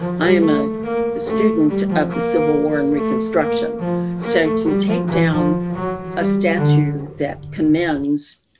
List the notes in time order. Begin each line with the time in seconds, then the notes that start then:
0.00 F3
0.24 G3
0.41 A3
0.84 A#3
1.29 A3
1.69 G3
1.90 F3
2.12 A#3
2.98 A3
3.39 A#3
3.79 F3
4.24 A#3
4.44 A3
4.68 G3
4.88 F3
5.11 E3
5.33 F3
5.76 F#3
6.17 G3
6.58 D3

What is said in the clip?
I am a student of the Civil War and Reconstruction. So to take down a statue that commends